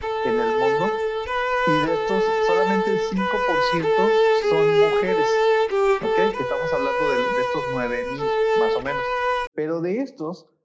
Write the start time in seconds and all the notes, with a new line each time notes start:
0.01 A4
1.26 B4
1.86 A4
3.16 B4
3.82 A4
4.41 G#4
5.06 A4
5.70 G4
6.02 A4
6.33 B4
8.18 A4
8.86 B4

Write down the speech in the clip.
en el mundo y de estos solamente el 5% son mujeres, ¿ok? Que estamos hablando de, estos 9 mil más o menos. Pero de estos,